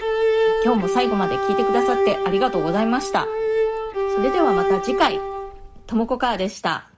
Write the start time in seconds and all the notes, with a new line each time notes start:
0.00 A4
0.81 G4
3.18 A4
3.93 G4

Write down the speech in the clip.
今日も最後まで聞いてくださってありがとうございました。それではまた次回、ともこかーでした。